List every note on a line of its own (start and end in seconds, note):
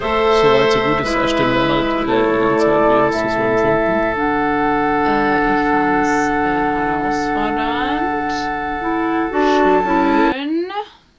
0.00 1.03 A3
0.00 1.03 A4
0.00 1.02 C5
0.00 2.08 E5
1.03 2.06 G#3
1.03 4.13 E4
1.03 2.07 B4
2.06 3.09 A3
2.06 10.32 A4
2.06 2.58 C#5
2.58 3.10 D5
3.12 4.15 A2
3.12 4.15 E5
4.13 9.31 D3
4.13 8.79 D4
4.13 9.33 F#5
8.80 9.29 E4
9.29 9.83 D4
9.29 9.81 F#4
9.29 10.32 A5
9.83 10.32 C#4
9.83 10.32 E4